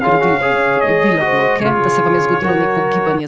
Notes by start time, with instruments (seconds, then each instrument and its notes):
0.00 tuba C#4, trombone F4, horn G#4, trumpet F5
0.20 trombone F#4
0.38 trombone G#4, horn C#5
0.80 tuba G#3, trumpet D#5
1.20 trombone F#4, horn C5
1.59 tuba C#3, trombone F4, horn G#4, trumpet C#5
2.41 tuba F#3, trombone F#4, horn A#4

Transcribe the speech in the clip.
gradili vila bloke, da se vam je zgodilo neko gibanje